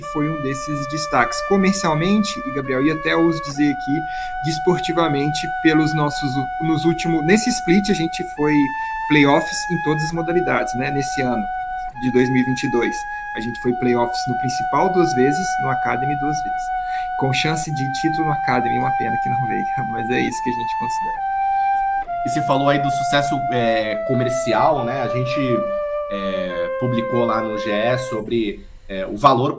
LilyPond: \new Staff \with { instrumentName = "flute" } { \time 4/4 \tempo 4 = 68 d''2. cis''4 | fis''1~ | fis''4. a''4 gis''4 fis''8~ | fis''4. gis''2 fis''8~ |
fis''1 | g''2. a''4 | g''4 f''2 e''4 | d''2 c''2 | }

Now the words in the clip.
foi um desses destaques. Comercialmente, e Gabriel ia até os dizer aqui, desportivamente, pelos nossos nos últimos. Nesse split a gente foi playoffs em todas as modalidades, né? Nesse ano de 2022. A gente foi playoffs no principal duas vezes, no Academy duas vezes. Com chance de título no Academy, uma pena que não veio, mas é isso que a gente considera. E você falou aí do sucesso é, comercial, né? A gente é, publicou lá no GE sobre é, o valor